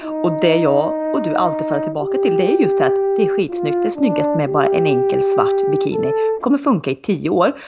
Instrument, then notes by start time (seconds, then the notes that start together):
horn
0.00 D#4
1.98 G4
3.48 F4
3.94 D4
4.44 G4
5.91 A4